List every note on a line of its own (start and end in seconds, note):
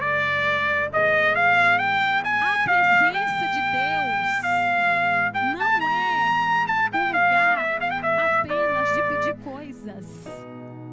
0.00 0.89 D5
0.92 1.35 D#5
1.35 1.78 F5
1.78 2.22 G5
2.24 2.67 G#5
2.67 3.11 F5
3.13 4.43 G5
4.43 5.31 F5
5.33 5.55 G5
5.59 5.80 A5
5.80 6.67 A#5
6.67 6.89 A5
6.92 7.13 G5
7.13 7.56 F5
7.56 7.78 E5
7.80 7.90 F5
7.90 8.01 G5
8.02 8.47 E5
8.49 9.38 D5